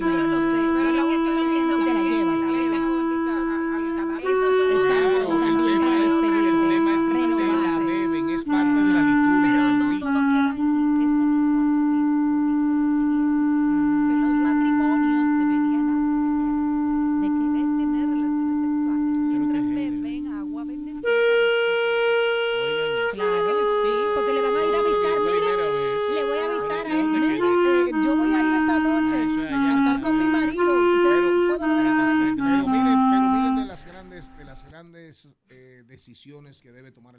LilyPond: \new Staff \with { instrumentName = "clarinet" } { \time 4/4 \tempo 4 = 57 e'1 | fis'4 e'2. | d'4. cis'8 d'2~ | d'1~ |
d'1 | ais'2 gis'2~ | gis'4. dis'8 f'8 dis'4. | cis'8 dis'8 f'4 dis'8. cis'16 c'4 | }